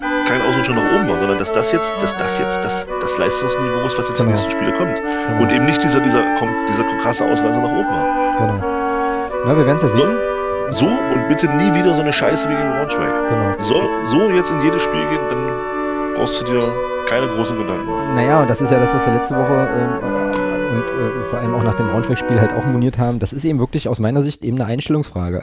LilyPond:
<<
  \new Staff \with { instrumentName = "flute" } { \time 4/4 \tempo 4 = 84 g''4 fis''4 e''4 fis''4 | d''2 e''4 fis''4~ | fis''8 g''8 a''4 fis''4 g''4 | fis''4 d''2 e''4 |
fis''4 e''4 d''4 cis''4 | d''1~ | d''4 cis''4 fis''4 d''8 cis''8 | b'4 cis''2 b'4 | }
  \new Staff \with { instrumentName = "oboe" } { \time 4/4 b'4 a'8 b'8 cis''2 | b'2 a'2~ | a'2. b'4 | cis''4 b'2 a'4~ |
a'4. g'8 f'8 g'8 a'4~ | a'2. b'4~ | b'4 a'4 d''4 fis'4 | b'2 ais'4 fis'4 | }
  \new Staff \with { instrumentName = "clarinet" } { \time 4/4 d'8 e'8 fis'8 g'8 a'4 ais'4 | fis'2 e'4 d'4~ | d'4 e'4 d'2 | cis'4 fis'4 g'4 e'4 |
d'4 cis'4 d'4 e'4 | fis'1 | e'2 cis'4 b8 cis'8 | d'4 g'4 fis'8 e'8 dis'4 | }
  \new Staff \with { instrumentName = "bassoon" } { \time 4/4 b8 cis'8 d'4 a8. g16 fis4 | b2 cis'4 d'4~ | d'4 cis'4 d'4 b4 | ais4 b2 cis'4 |
d'4 a4 ais4 a4 | d2 d'4 b4 | gis4 a4 ais4 b8 a8 | g8 fis8 e4 fis4 b,4 | }
>>